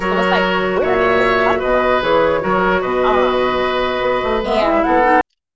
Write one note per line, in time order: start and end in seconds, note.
0.00 0.80 F#3
0.00 2.02 F#4
0.00 0.80 A#4
0.00 0.80 C#5
0.82 1.63 A#2
0.82 1.59 C#5
0.82 1.61 E5
1.59 2.02 B2
1.59 2.39 B4
1.59 2.01 D#5
2.02 2.42 E3
2.02 2.40 G#4
2.02 2.81 C#5
2.40 2.83 F#3
2.40 4.42 F#4
2.40 2.81 A#4
2.81 4.01 B2
2.81 4.82 B4
2.81 4.42 D#5
4.01 4.21 B3
4.23 4.42 A3
4.42 4.83 G#3
4.42 4.62 B3
4.42 4.83 E5
4.62 5.02 E4
4.83 5.21 B3
4.83 5.21 A4
4.83 5.21 F#5
5.03 5.21 D#4